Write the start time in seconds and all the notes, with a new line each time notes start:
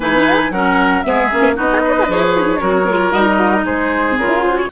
0.00 E3 D#4 B4 G#5
0.50 F#3 C#4 A#4 F#5
1.02 G#3 B3 G#4 E5
1.31 A#3 C#4
1.54 B3 D#4 F#4 D#5
1.84 B4
2.08 F3 G#4 C#5
2.59 F#3 F#4 A#4
2.88 F4
3.12 G3 D#4 D#5
3.65 G#3 G#4 C5
4.16 C#3 F4 A#4
4.44 C5
4.56 C#5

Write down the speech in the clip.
venido. Este, vamos a hablar precisamente de K-pop y hoy